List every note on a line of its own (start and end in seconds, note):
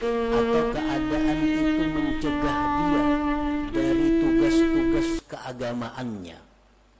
0.01 0.75 A#3
0.76 2.23 D#4
2.23 3.71 D4
3.72 5.19 E4